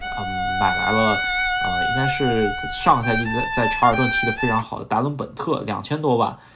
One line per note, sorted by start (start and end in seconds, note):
0.00 3.01 F#5
3.01 3.25 G5
3.25 3.82 A5
3.82 3.92 F5
3.92 4.36 G5
4.36 4.59 A5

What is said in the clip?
嗯，买来了。呃，应该是上个赛季在在查尔顿踢得非常好的达伦本特，两千多万。